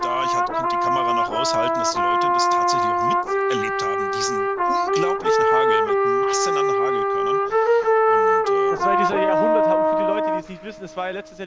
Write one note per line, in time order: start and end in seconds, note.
0.00 0.49 F4
0.50 0.63 E4
0.63 1.28 F4
1.32 1.95 E4
1.95 3.25 F4
3.27 4.57 G4
4.57 4.87 F4
4.87 5.19 G4
5.24 5.86 A4
5.86 7.49 G4
7.50 7.66 A4
7.66 7.82 A#4
7.83 8.44 A4
8.44 8.77 G4
8.79 9.12 F4
9.13 10.44 D#4